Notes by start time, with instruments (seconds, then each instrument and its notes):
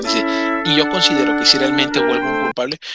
0.00 bassoon C#4, clarinet E4, trumpet A4 E5
0.62 clarinet D4, bassoon D4, trumpet F#5
1.90 bassoon A#3, trumpet A#4 G5
2.21 bassoon A3, trumpet C5